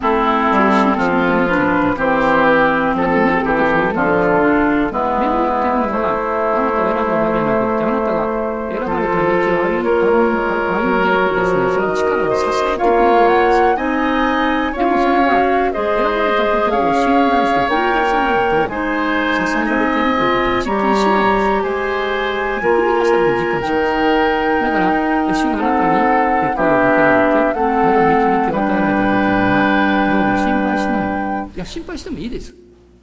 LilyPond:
<<
  \new Staff \with { instrumentName = "flute" } { \time 4/4 \tempo 4 = 61 a'4. b'8 c''8 b'8 a'4~ | a'4 b'4 c''2~ | c''2 cis''2 | dis''4 f''8 fis''8 gis''4 f''4 |
dis''4 f''4 g''4 gis''4~ | gis''4 ais''4 gis''2 | g''2 fis''4 e''4 | fis''4 g''2. | }
  \new Staff \with { instrumentName = "oboe" } { \time 4/4 e'4 f'4 g'4 a'8 g'8 | f'4 e'2.~ | e'4 a'4 ais'2~ | ais'8 c''8 cis''4 dis''4 cis''4 |
c''4 cis''2 c''4 | dis''4 cis''4 c''4 ais'4~ | ais'2 a'4 g'4 | a'4 b'2. | }
  \new Staff \with { instrumentName = "clarinet" } { \time 4/4 c'4. d'8 c'2 | f8 d'8 b4 a2~ | a4 f'2 fis'4~ | fis'4 f'4 dis'4 f'8 fis'8 |
gis'2 ais'4 dis'4~ | dis'8 f'8 g'2 f'4 | dis'2. d'4 | c'4 d'2. | }
  \new Staff \with { instrumentName = "bassoon" } { \time 4/4 a8 g8 f4 e4 f8 e8 | d4 gis4 a2~ | a4 f4 ais8 gis8 fis8 f8 | dis4 ais4 c'4 cis'4 |
gis4 cis'4 ais4 gis4 | c'4 g4 gis4 ais4 | dis4 dis'4 c'4 b4 | a4 g2. | }
>>